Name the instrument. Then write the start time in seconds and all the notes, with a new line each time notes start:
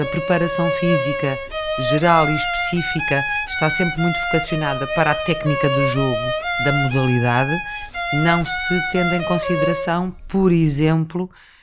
violin
0.00 C#5
1.51 D#5
2.01 F5
2.75 F#5
2.98 G#5
3.47 F#5
3.97 F5
4.47 D#5
5.45 C#5
5.95 D#5
6.42 F5
6.90 G#5
7.93 F5
8.44 F#5
8.94 F5
9.19 D#5
9.42 C#5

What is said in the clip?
a preparação física geral e específica está sempre muito vocacionada para a técnica do jogo, da modalidade, não se tendo em consideração, por exemplo,